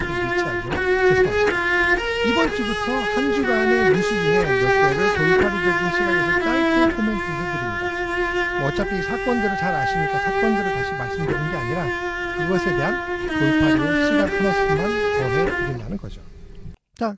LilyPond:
\new Staff \with { instrumentName = "cello" } { \time 4/4 \tempo 4 = 122 f'4. fis'4 gis'8 f'4 | ais'4 gis'2 fis'4 | gis'4 g'4 gis'8 fis'8 f'4~ | f'4 e'4 f'2~ |
f'2 g'2~ | g'2. f'4~ | f'2. dis'4 | d'4 g'4 gis'4 g'8 f'8 | }